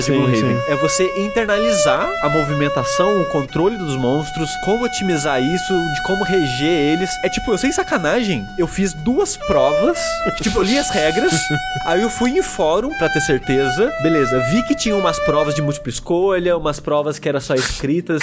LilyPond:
\new Staff \with { instrumentName = "violin" } { \time 4/4 \tempo 4 = 121 cis''2. d''4 | e''4 cis''2 fis''4~ | fis''1~ | fis''1~ |
fis''2. d''4 | e''4 fis''2.~ | fis''2 g''4 fis''4 | e''2 d''2 | }